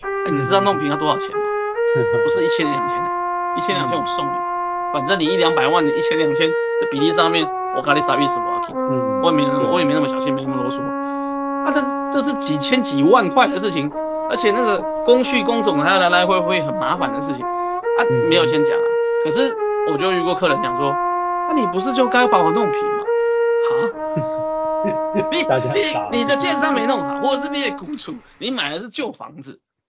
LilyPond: \new Staff \with { instrumentName = "trombone" } { \time 4/4 \tempo 4 = 69 g'4. gis'8 ais'4 f'4~ | f'2 ais'2 | gis'8 fis'8 f'4 c'2 | cis'1 |
dis'8 f'8 dis'8 cis'4 dis'4 cis'8 | f'8 ais'2 gis'8 fis'8 f'8~ | f'4 fis'8 gis'4 ais'4 dis'8~ | dis'2 cis'2 | }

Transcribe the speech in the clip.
哎，你知道弄平要多少钱吗？不是一千两千的，一千两千我送你，反正你一两百万，你一千两千，这比例上面我给你啥意思？我要听，嗯，我也没那么我也没那么小心，没那么啰嗦。啊，这是这是几千几万块的事情，而且那个工序工种还要来来回回很麻烦的事情。啊，没有先讲啊，可是我就遇过客人讲说，那、啊、你不是就该把我弄平吗？哈，你你你的建商没弄好，或者是你也苦楚，你买的是旧房子，